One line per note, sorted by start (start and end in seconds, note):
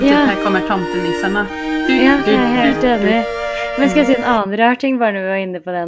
0.00 0.72 D#4
0.00 0.73 G4
0.00 2.18 A#4
0.00 0.71 D#5
0.72 1.45 D4
0.72 1.46 F4
0.72 1.47 A#5
1.46 2.18 D#4
1.46 1.84 D#4
1.46 2.93 G5
1.84 2.17 F4
2.17 2.91 D#3
2.17 2.54 G4
2.17 2.93 D#5
2.58 2.92 G#4
2.92 4.38 A#3
2.92 4.38 A#4
2.92 4.38 D5
2.92 4.38 F5